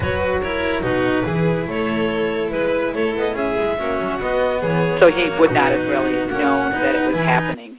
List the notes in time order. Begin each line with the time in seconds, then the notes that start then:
0.00 F#3 F#4 B4 C#5
0.19 B4
0.41 E4 A#4 C#5
0.82 B2 D#4 F#4 B4
1.24 E3 E4 G#4
1.67 A3 A4 C#5
2.49 G#3 B4
2.94 A3 A4 C#5
3.15 B3 D#5
3.33 C#4 G#4 E5
3.59 G#3
3.78 A#3 C#4 F#4
4.00 F#3
4.20 B3 D#5
4.60 E3 G#4 C#5
5.01 F#3 A#3 F#4
5.45 B2 D#4 B4
5.91 B3
6.27 A#3 C#4 F#5
6.71 B3 D#4 B4
7.12 E3 E4 G#5
7.35 D#4